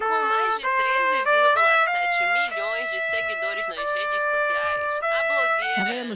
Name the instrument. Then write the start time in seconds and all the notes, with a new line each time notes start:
trumpet
0.00 A4
0.62 C5
1.25 D5
1.55 E5
1.87 F5
2.50 E5
3.76 D5
5.01 E5
5.61 F#5